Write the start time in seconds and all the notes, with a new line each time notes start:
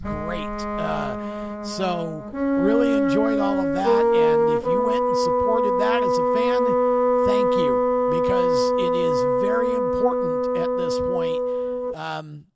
0.03 G#3
2.31 C#4
3.84 A#3
4.62 B3